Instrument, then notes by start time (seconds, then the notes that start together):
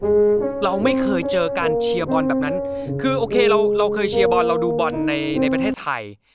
tuba
0.01 G#3
0.40 C#4
0.83 C4
1.21 C#4
1.61 A#3
2.07 C4
2.45 C#4
2.86 C#3
3.30 G#3
4.12 A#3
4.92 D#4
5.35 C4